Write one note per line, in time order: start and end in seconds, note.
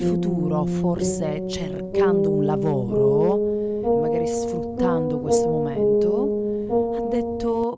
0.00 0.95 F3
0.99 1.92 F#3
1.92 2.87 G3
2.90 3.83 G#3
3.83 4.77 A#3
4.77 5.25 B3
5.27 5.74 A#3
5.74 6.69 G#3
6.69 7.64 A#3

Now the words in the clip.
futuro, forse cercando un lavoro e magari sfruttando questo momento, ha detto,